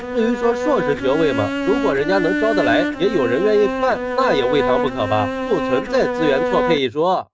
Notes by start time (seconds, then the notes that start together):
0.00 B3
0.99 C#4
1.97 D4
2.93 C4
3.91 B3
4.88 C4
5.86 B3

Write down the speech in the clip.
至于说硕士学位嘛，如果人家能招得来，也有人愿意干，那也未尝不可吧，不存在资源错配一说。